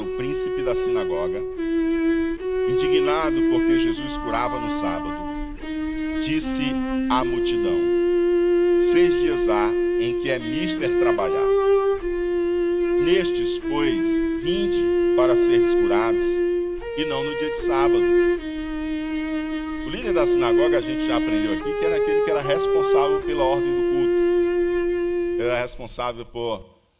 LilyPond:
\new Staff \with { instrumentName = "viola" } { \time 4/4 \tempo 4 = 75 fis'2 e'4 fis'4 | e'4 d'2 dis'4 | c'4 f'2.~ | f'4 dis'8 f'8 g'4 f'4~ |
f'4 e'4 f'2~ | f'4 ais'4 f'4 dis'4~ | dis'4 f'4 dis'4 gis'4 | g'4 f'2. | }